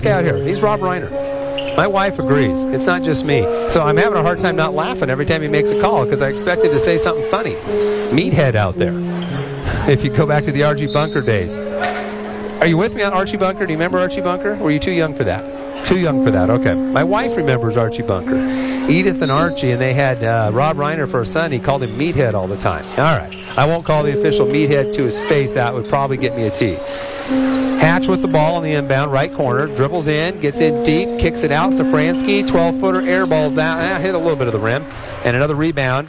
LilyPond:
\new Staff \with { instrumentName = "tuba" } { \time 4/4 \tempo 4 = 55 cis4 cis'4 c'4 ais8 gis8 | fis4 gis4 a4 gis8 fis8 | f8 cis8 gis2.~ | gis8. cis'2 c'4 ais16~ |
ais8. c'4 cis'4 fis4~ fis16~ | fis2 gis2 | cis'4 c'4 cis'4 gis4 | ais4 c'2 cis'4 | }